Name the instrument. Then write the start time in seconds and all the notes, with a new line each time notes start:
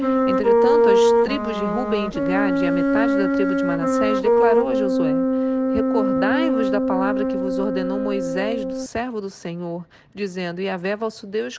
bassoon
0.00 C4
0.43 A#3
1.26 G#3
2.13 C#4
3.80 C4
4.23 A#3
4.64 C4